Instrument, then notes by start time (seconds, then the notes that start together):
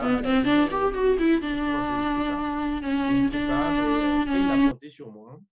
viola
0.01 B3
0.24 C4
0.44 D4
0.71 G4
0.93 F#4
1.18 E4
1.41 D4
2.82 C#4
3.33 D4
4.26 C#4